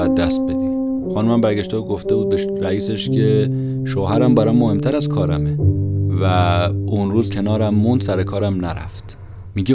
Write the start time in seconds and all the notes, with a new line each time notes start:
0.00 C4
1.04 F#3
2.03 G3
3.05 C3
4.06 D3
5.60 G2